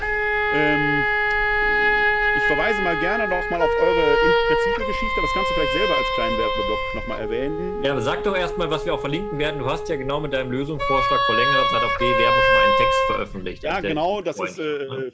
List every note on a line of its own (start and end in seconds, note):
0.00 3.58 G#4
3.58 4.78 A#4
4.79 7.18 C5
7.18 10.78 G#4
10.78 11.98 C#5
11.98 13.18 C5